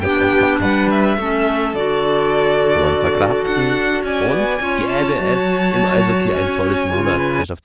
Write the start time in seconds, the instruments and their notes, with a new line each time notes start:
0.00 cello B3, clarinet D4, violin G4 G5
0.61 cello G3, violin B4 F#5
0.90 violin E5
1.17 cello A3, clarinet C#4, violin A4
1.73 cello D3, clarinet F#4, violin D5
3.44 cello D4, violin F#5
4.03 cello C#4, violin D5 G#5
4.31 cello B3
4.60 cello C#4, clarinet F4, violin C#5
4.87 violin A5
5.16 cello F#3, clarinet F#4
6.33 cello C#4, violin G#5
6.88 cello C#3, clarinet F4
7.17 violin B4